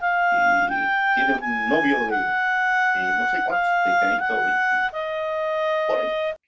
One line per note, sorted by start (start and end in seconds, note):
0.00 0.69 F5
0.69 1.39 G5
1.40 2.10 G#5
2.10 3.50 F#5
3.50 4.19 F5
4.19 4.90 F#5
4.92 6.33 D#5